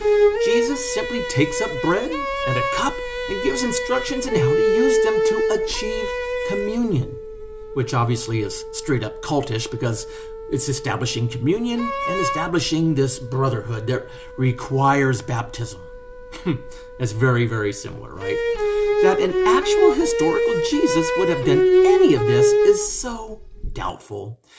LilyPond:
\new Staff \with { instrumentName = "viola" } { \time 4/4 \tempo 4 = 84 gis'8 ais'8 b'2 cis''4 | b'2 a'2 | b'4. a'2~ a'8~ | a'1~ |
a'8 cis''4 b'2~ b'8~ | b'1~ | b'4. ais'8 gis'4 fis'8 gis'8 | ais'4 b'4 fis'4 gis'4 | }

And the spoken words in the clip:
Jesus simply takes up bread and a cup and gives instructions on how to use them to achieve communion, which obviously is straight up cultish because it's establishing communion and establishing this brotherhood that requires baptism. Hmm, that's very, very similar, right? That an actual historical Jesus would have done any of this is so doubtful.